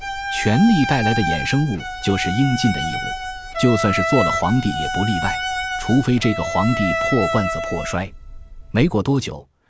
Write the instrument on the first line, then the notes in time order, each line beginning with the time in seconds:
violin
0.00 G5
1.79 F#5
3.55 E5
4.43 F#5
6.22 E5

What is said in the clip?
权力带来的衍生物就是应尽的义务。就算是做了皇帝也不例外，除非这个皇帝破罐子破摔。没过多久，